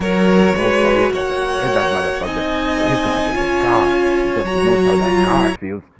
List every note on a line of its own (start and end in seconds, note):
0.00 0.53 F#3
0.00 2.23 F#4
0.00 0.56 A#4
0.00 1.12 C#5
0.56 1.11 G#3
0.56 1.12 B4
1.11 2.22 A#3
1.11 2.23 C#5
1.11 2.25 F#5
2.23 3.33 C4
2.23 3.33 D#4
2.23 3.34 D#5
2.23 4.45 G#5
3.33 4.43 C#4
3.33 4.44 F4
3.33 5.56 C#5
4.43 5.54 F#3
4.43 5.02 F#4
4.43 5.56 A#5
5.02 5.28 F4
5.28 5.55 E4